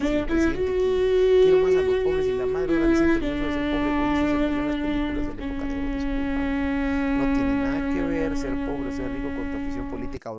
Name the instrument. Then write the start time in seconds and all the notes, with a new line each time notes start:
viola
0.00 D4
0.28 E4
0.54 F#4
2.68 E4
3.21 D4
5.39 C#4